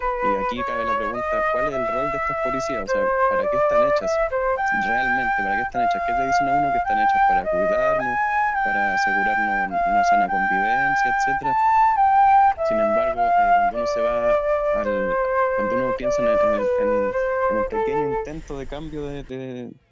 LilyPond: \new Staff \with { instrumentName = "flute" } { \time 4/4 \tempo 4 = 105 b'4 cis''4 dis''4 e''4~ | e''4 c''4 d''4 e''8 c''8 | g''2 f''2 | g''4 dis''4 gis''4 g''4~ |
g''4 f''4 g''2 | a''4 g''4 e''4 f''4 | d''2 c''2 | d''4 b'4 c''4 a'4 | }